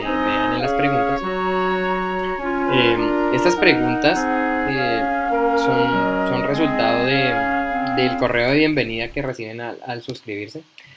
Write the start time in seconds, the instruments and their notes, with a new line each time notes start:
0.00 bassoon C4, clarinet D#4, oboe D#5, flute G#5
0.59 bassoon C#4, clarinet G#4, oboe C#5, flute F5
1.20 bassoon F#3, clarinet F#4, flute A#5
2.37 bassoon C#4, clarinet F4, flute G#5
2.66 oboe B4
2.95 bassoon D4, oboe A#4, flute A#5
3.55 bassoon D#4, clarinet D#4, flute F#5
4.13 bassoon C4, oboe G#4
4.72 bassoon C#4, clarinet C#4, flute F5
5.29 bassoon A#3, oboe A#4
5.91 bassoon F#3, flute D#5
6.49 bassoon G#3, clarinet C4, oboe G#4
7.08 bassoon C#3, clarinet C#4, flute F5
7.69 clarinet C4